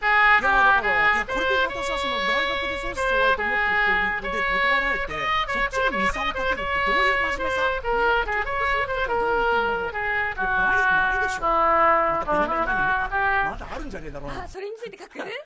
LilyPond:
\new Staff \with { instrumentName = "oboe" } { \time 4/4 \tempo 4 = 142 gis'4 g'4 gis'4 c''4 | cis''2. c''4 | gis'2 cis''2 | dis''4 cis''8 c''8 cis''8 dis''8 c''8 cis''8~ |
cis''4. c''4 ais'4 gis'8 | cis''4 c''8 ais'2 gis'8~ | gis'8 fis'2~ fis'8 e'4~ | e'4 d'8 e'8 fis'4 g'4 | }